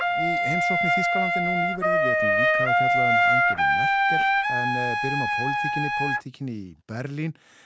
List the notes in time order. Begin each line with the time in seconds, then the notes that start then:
0.00 F5
1.81 D#5
2.66 F5
3.57 G5
4.42 G#5